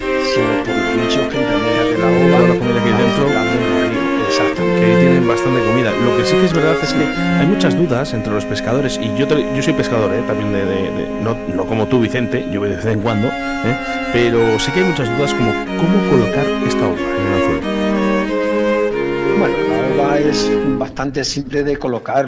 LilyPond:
<<
  \new Staff \with { instrumentName = "violin" } { \time 4/4 \tempo 4 = 92 c''4 f''8 dis''8 d''4 c''4 | dis''4 f''8 dis''8 cis''4 c''4 | cis''4 dis''4 f''4. dis''8~ | dis''1~ |
dis''1 | f''2 fis''4 f''4 | dis''2 cis''4 dis''8 cis''8 | c''4 ais'2 gis'4 | }
  \new Staff \with { instrumentName = "violin" } { \time 4/4 g'4 f'4 ais'4 a'4 | ais'4 f'4. g'8 a'4 | ais'4 c''4 cis''4 gis'4~ | gis'1~ |
gis'1~ | gis'2 ais'4 f'4 | ais'4 gis'8 fis'8 f'4 dis'4~ | dis'4 f'4 dis'2 | }
  \new Staff \with { instrumentName = "viola" } { \time 4/4 dis'8 d'8 c'4 d'8 dis'8 f'4 | ais4 c'4 cis'8 dis'8 f'4~ | f'4 fis'4 gis'8 c'8 cis'4 | c'1~ |
c'1 | cis'1~ | cis'4 c'4 cis'4 ais4 | gis4. g16 f16 g4 c'4 | }
  \new Staff \with { instrumentName = "cello" } { \time 4/4 c'8 ais8 a4 ais4 f4 | g4 a4 ais4 f4 | ais4 gis8 fis8 cis'8 dis8 f8 fis8 | gis1~ |
gis1 | cis'4 c'4 ais4 gis4 | fis4 gis4 ais4 g4 | gis4 cis4 dis4 gis,4 | }
>>